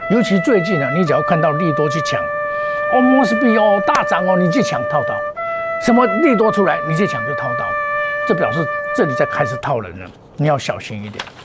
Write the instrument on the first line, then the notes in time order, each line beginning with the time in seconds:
trumpet
0.00 E5
1.06 D5
5.35 E5
6.41 D5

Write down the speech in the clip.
尤其最近啊，你只要看到利多去抢，哦，摩斯币哦大涨哦，你去抢套刀，什么利多出来，你去抢就套刀，这表示这里在开始套人了，你要小心一点，